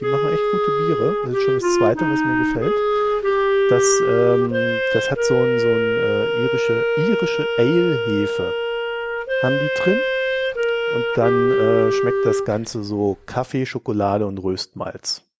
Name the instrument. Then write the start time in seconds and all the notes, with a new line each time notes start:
clarinet
0.00 G#4
1.31 G4
1.60 F4
1.94 D#4
2.58 G#4
3.22 G4
4.50 C5
5.15 A#4
9.26 C5
10.54 A#4
11.20 G4